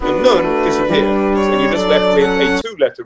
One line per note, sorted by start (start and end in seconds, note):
0.00 0.42 B3
0.00 2.20 D4
0.00 0.89 F#4
0.00 1.35 B4
0.42 0.86 A3
0.88 1.76 G3
0.88 1.74 G4
1.35 1.74 C#5
1.74 2.61 F#3
1.74 2.61 A4
1.74 2.18 D5
2.20 2.61 C#4
2.20 2.61 F#5